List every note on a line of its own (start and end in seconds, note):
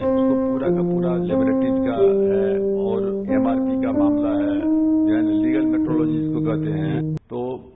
0.00 0.64 C4
0.64 1.29 F3
1.29 1.94 C4
1.96 3.26 G3
3.28 3.93 C4
3.93 4.58 D4
4.58 5.85 D#4
5.85 7.16 D#3